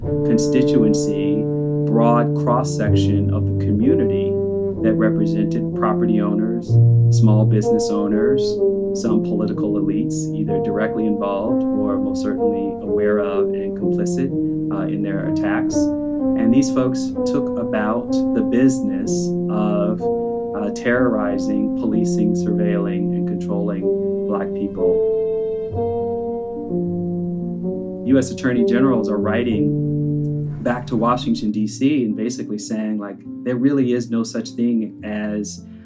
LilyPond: \new Staff \with { instrumentName = "tuba" } { \time 4/4 \tempo 4 = 63 d2. g,4 | g4 e4 f4 ais,4 | ais8 gis8 g8 f8 dis4 ais4 | c'4 ais8 gis8 g8 f8 dis4 |
dis'8 d'8 c'4 b4 c'4 | f4 ais4 c'4 f4~ | f4 g4 a4 ais4 | f4 fis4 g4 d4 | }